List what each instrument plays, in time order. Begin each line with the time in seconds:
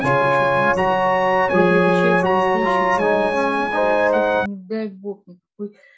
0.00 tuba C#3, trombone F4, horn C#5, trumpet G#5
0.75 tuba F#3, trombone F#4, trumpet A#5
1.49 tuba F3, trombone G#4, trumpet G#5
2.22 tuba F#3, trombone F#4, trumpet A#5
2.65 trombone F4
2.96 tuba G#3, trombone D#4, trumpet G#5
3.33 trombone C#4
3.72 trombone D#4, horn C5
4.12 trumpet F#5